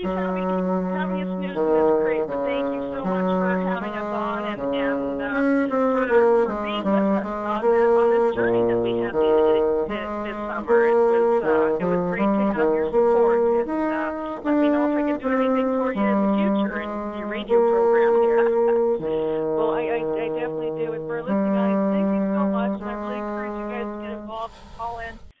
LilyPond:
\new Staff \with { instrumentName = "bassoon" } { \time 4/4 \tempo 4 = 79 fis2 dis4 cis4 | fis4 gis4 cis4 cis'8 c'8 | ais8 gis8 g8 gis8 ais4 ais,4 | dis4 gis4 ais4 dis8 f8 |
g8 dis8 ais4 dis'4 d'4 | c'4 g4 gis4 ais4~ | ais4 dis2. | g2 gis2 | }